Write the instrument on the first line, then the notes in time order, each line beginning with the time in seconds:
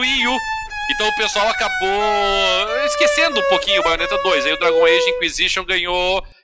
violin
0.00 G#5
0.19 A5
0.70 G#5
1.32 F#5
1.99 E5
2.67 D5
3.30 C#5
3.67 D5
3.81 E5
3.97 C#5
4.60 B4